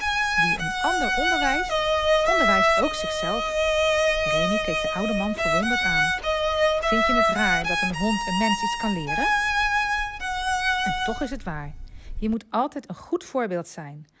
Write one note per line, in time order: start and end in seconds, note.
0.00 0.57 G#5
0.59 1.69 F#5
1.69 2.26 D#5
2.26 2.82 E5
2.82 5.36 D#5
5.37 5.62 E5
5.62 6.19 F#5
6.23 6.80 D#5
6.82 7.35 E5
7.35 7.63 F#5
7.64 7.92 G#5
7.93 9.06 A#5
9.06 10.19 G#5
10.19 11.32 F#5